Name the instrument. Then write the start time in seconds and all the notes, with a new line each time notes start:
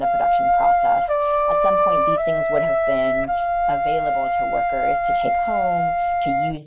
flute
0.00 F5
1.08 D5
2.17 E5
3.26 F5